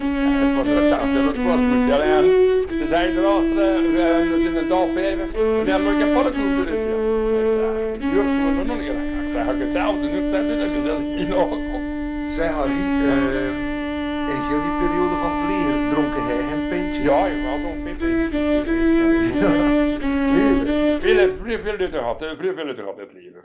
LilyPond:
\new Staff \with { instrumentName = "viola" } { \time 4/4 \tempo 4 = 90 cis'4 d'8 cis'8 b4 fis'4 | e'1 | a8 d'4 cis'8 a2 | cis'4 d'2.~ |
d'2. cis'4 | d'1~ | d'2. e'8 d'8 | e'4 d'4 cis'4 d'8 fis'8 | }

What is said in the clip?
Ja, het was Ja. gedaan, ja, dat was goed. Ja, en ze zeiden erachter, eh, we zijn een dag vijf, en die hebben nog een pannenkoek zien. Ik zei, hier, ze moeten nog niet gaan. Ik zei, ga ik hetzelfde? Ik zei, doe dat mezelf die nog. Zeg Harry, ehm, in heel die periode van het leger dronken hij geen pintjes? Ja, ik had nog veel pintjes, ook veel pintjes. En dat ook goed. Vele. Veel, veel, veel lutten gehad, veel, veel lutten gehad in het leven.